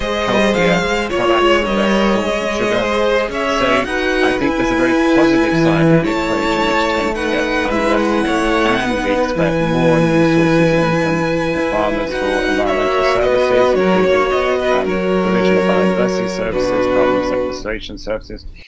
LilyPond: <<
  \new Staff \with { instrumentName = "violin" } { \time 4/4 \tempo 4 = 109 dis''4 f''4 cis''4 dis''4~ | dis''2 e''4 fis''4 | gis''2. a''4~ | a''4 fis''4 e''8 fis''4.~ |
fis''4 gis''2.~ | gis''2 fis''4 e''4 | dis''4 cis''4 dis''4 cis''4~ | cis''2 b'2 | }
  \new Staff \with { instrumentName = "violin" } { \time 4/4 c''2 cis''2~ | cis''4 c''4 cis''4 b'4~ | b'2. cis''4~ | cis''4 b'2 cis''4 |
b'1~ | b'2. cis''4 | b'4 ais'8 cis''4 b'8 ais'4~ | ais'2 fis'2 | }
  \new Staff \with { instrumentName = "viola" } { \time 4/4 gis'2 f'4 ais'4 | gis'2. fis'4 | e'1~ | e'4 dis'4 e'2 |
dis'4 e'2.~ | e'2 fis'2~ | fis'1~ | fis'2 d'2 | }
  \new Staff \with { instrumentName = "cello" } { \time 4/4 gis8 g8 f8 gis8 ais8 gis8 g4 | gis2 cis'4 dis'4 | e'2 e4 a4~ | a2 gis4 a4 |
b4 e2.~ | e4 e'4 dis'4 ais4 | b4 fis8 ais8 b4 fis4~ | fis2 b,2 | }
>>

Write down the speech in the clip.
healthier products with less salt and sugar. So I think there's a very positive side of the equation which tends to get underestimated. And we expect more new sources of income for farmers for environmental services, including um, provision of biodiversity services, carbon sequestration services.